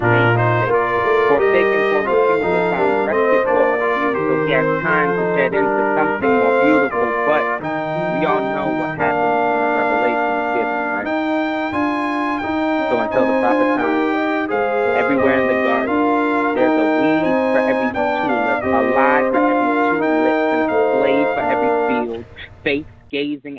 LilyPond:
<<
  \new Staff \with { instrumentName = "trumpet" } { \time 4/4 \tempo 4 = 87 ais'8 c''8 d''4 dis''4 f''4~ | f''8 dis''8 d''4 c''2 | ais'4 f''4 d''4 g''4~ | g''4 f''2. |
g''4 gis''4 g''4 gis''4 | g''4 f''4 dis''4 f''4 | g''4 gis''4 g''8 f''8 dis''4 | f''4 g''4 f''2 | }
  \new Staff \with { instrumentName = "horn" } { \time 4/4 f'4 ais'2 c''8 a'8 | ais'8 c''4 ais'4. a'4 | ais'4 c''4 ais'2~ | ais'1~ |
ais'2. c''4 | ais'8 dis''8 c''2 ais'4~ | ais'4 c''4 d''4 c''4~ | c''8 ais'4. c''4 ais'4 | }
  \new Staff \with { instrumentName = "trombone" } { \time 4/4 d'8 dis'8 f'4 g'4 f'8 dis'8 | d'8 c'8 d'8 f'8 g'8 c'8 f'8 dis'8 | d'4 c'4 f'4 dis'4~ | dis'4 d'2. |
dis'4 f'4 dis'4. f'8 | g'4 gis'4 g'4 f'4 | dis'2 d'4 g'4 | f'4 dis'2 d'4 | }
  \new Staff \with { instrumentName = "tuba" } { \time 4/4 ais,4 ais8 a8 g4 a8 f8 | g8 a8 ais4 dis4 f4 | g4 a4 ais4 dis8 f8 | g8 dis8 ais2. |
dis'4 d'4 dis'8 cis'8 c'8 d'8 | dis'4 gis8 ais8 c'4 d'4 | dis'4 c'4 b4 c'4 | d'4 dis'4 a4 ais4 | }
>>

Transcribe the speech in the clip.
namesake. Forsaken for refusal, found respite for a few, so he has time to shed into something more beautiful. But we all know what happens when a revelation is given, right? So until the proper time, everywhere in the garden, there's a weed for every tulip, a lie for every two lips, and a slave for every field. Face gazing